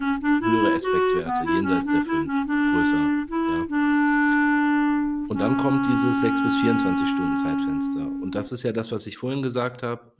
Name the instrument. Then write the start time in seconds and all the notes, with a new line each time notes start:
clarinet
0.00 C#4
0.21 D4
0.40 E4
0.81 F#4
1.24 B3
1.44 E4
1.62 C#4
1.83 D4
2.05 E4
2.24 C#4
2.45 D4
3.27 E4
3.67 D4
5.30 C#4